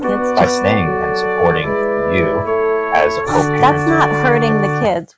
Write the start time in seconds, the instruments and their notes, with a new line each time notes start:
0.00 tuba B3, trombone F#4, horn B4, trumpet D5
0.84 tuba F#3, horn A4
1.63 tuba G#3, trombone E4, horn B4
2.44 tuba A3, horn A4, trumpet C#5
3.26 tuba D3, trombone F#4, trumpet D5